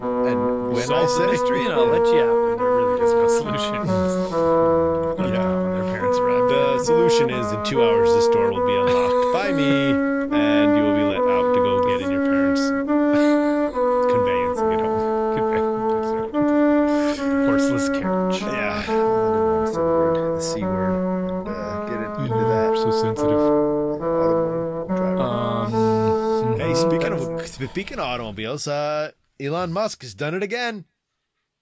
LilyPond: \new Staff \with { instrumentName = "bassoon" } { \time 4/4 \tempo 4 = 70 b,4 b4 ais4 b8 ais8 | gis8 fis8 e4 fis4 b4 | ais8 gis8 ais4 b4 cis'4 | d'4 b4 cis'4 d'4 |
b4 a2 d'4 | cis'4 fis8 gis8 a4 e4 | fis4 gis4 a4 d4 | e4 fis8 gis8 a4 e4 | }